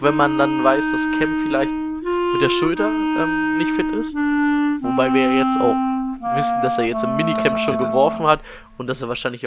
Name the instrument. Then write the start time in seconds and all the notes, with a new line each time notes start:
clarinet
0.00 D#4
2.02 F4
2.72 D#4
4.12 D4
4.79 C4
6.19 A#3
6.89 A3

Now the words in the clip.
wenn man dann weiß, dass Cam vielleicht mit der Schulter ähm, nicht fit ist. Wobei wir jetzt auch wissen, dass er jetzt im Minicamp schon fit ist, geworfen ja. hat und dass er wahrscheinlich